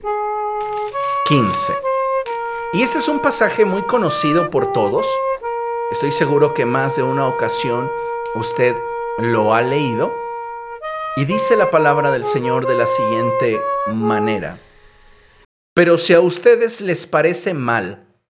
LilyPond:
\new Staff \with { instrumentName = "saxophone" } { \time 4/4 \tempo 4 = 133 gis'2 cis''2 | c''4 ais'2.~ | ais'4 d''4 g'4 c''4 | ais'1~ |
ais'1~ | ais'1 | dis''4 c''4 ais'4 gis'8 ais'8 | c''2 cis''4 gis'4 | }